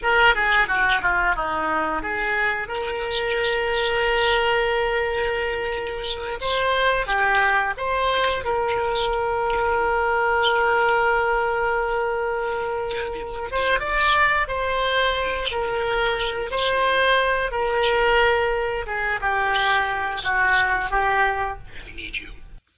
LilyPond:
\new Staff \with { instrumentName = "oboe" } { \time 4/4 \tempo 4 = 89 ais'8 gis'8 fis'8 f'8 dis'4 gis'4 | ais'1~ | ais'4. c''4 g'4 c''8~ | c''8 ais'2.~ ais'8~ |
ais'1 | c''8 d''4 c''4. ais'4~ | ais'8 c''4. ais'2 | gis'8 g'4. fis'4 g'4 | }